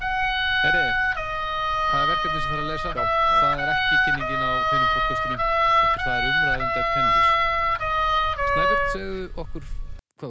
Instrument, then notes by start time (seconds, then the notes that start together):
oboe
0.00 F#5
1.15 D#5
2.96 E5
3.57 F#5
4.19 D#5
5.38 E5
5.97 F#5
6.58 E5
7.79 D#5
8.36 C#5